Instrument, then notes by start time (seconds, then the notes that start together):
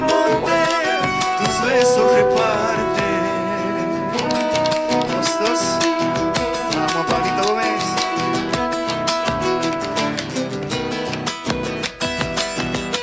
trombone
0.00 D#4
0.45 E4
0.83 F#4
1.70 B3
2.50 E4
4.23 D#4
5.07 E4
6.76 F#4
8.46 E4